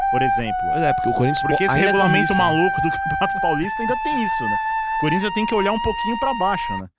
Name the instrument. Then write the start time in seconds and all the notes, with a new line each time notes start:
flute
0.00 G5
0.44 F#5
1.22 G5
3.62 A5
5.20 A#5